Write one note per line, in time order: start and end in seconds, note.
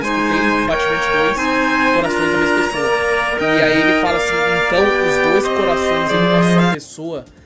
0.00 0.68 G#3
0.00 0.70 D#4
0.00 0.70 C5
0.00 0.67 G#5
0.68 1.35 A#3
0.68 1.35 A#4
0.68 1.37 C#5
0.68 1.36 G5
1.35 2.02 C4
1.35 2.03 D#4
1.35 2.04 C5
1.35 2.03 G#5
2.02 2.69 D4
2.02 2.72 F4
2.02 2.71 A#4
2.02 3.38 A#5
2.70 3.37 A#3
2.70 4.75 A#4
2.70 3.39 D5
3.38 4.06 D#4
3.38 4.05 D#5
3.38 4.05 G5
4.05 4.76 A#3
4.05 5.40 D5
4.05 4.72 F5
4.75 5.44 B3
4.75 6.05 G4
4.75 5.42 G5
5.43 6.11 C4
5.43 6.75 C5
5.43 6.09 D#5
6.05 6.75 F3
6.05 6.73 G#4
6.05 6.42 D5
6.42 6.58 D#5
6.58 6.75 F5